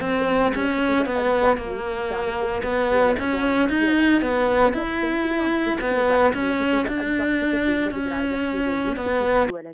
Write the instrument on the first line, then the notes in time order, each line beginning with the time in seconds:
cello
0.00 C4
0.55 C#4
1.06 B3
1.57 A#3
2.63 B3
3.19 C#4
3.69 D#4
4.22 B3
4.73 E4
5.80 B3
6.33 C#4
6.88 D4
7.90 C#4
8.96 B3